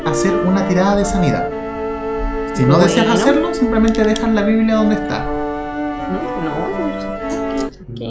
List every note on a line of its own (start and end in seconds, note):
0.00 0.25 A#3
0.00 1.49 D4
0.00 0.50 F4
0.00 0.48 D5
0.25 0.50 A3
0.48 1.00 G3
0.48 1.00 A#4
0.48 0.73 E5
0.75 0.83 F5
0.83 0.96 G5
1.00 1.12 A3
1.00 6.21 A4
1.00 1.49 F5
1.13 1.49 D3
1.49 4.71 A3
1.49 4.71 C#4
1.49 4.71 E5
4.71 5.20 D4
4.71 7.19 D4
4.71 6.68 F#5
5.23 5.72 D3
5.72 5.96 D4
5.96 6.21 C#4
6.21 6.45 B3
6.21 7.17 B4
6.46 6.70 A3
6.68 7.20 G3
6.68 7.67 E5
7.17 7.69 A3
7.17 7.69 C#4
7.17 7.42 A4
7.46 7.69 G4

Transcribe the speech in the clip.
hacer una tirada de sanidad. Si no deseas hacerlo, simplemente dejas la Biblia donde está. Mm, no, ¿Qué,